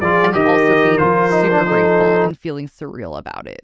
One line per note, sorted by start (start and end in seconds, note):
0.00 0.33 F3
0.00 0.32 F4
0.00 0.34 G#4
0.00 0.33 D5
0.32 1.00 D#3
0.32 0.97 G4
0.32 1.66 A#4
0.32 0.97 D#5
0.97 2.31 F3
0.97 1.30 F4
0.97 2.29 C5
1.30 1.47 D#4
1.50 1.65 D4
1.65 2.31 D#4
1.65 2.31 A4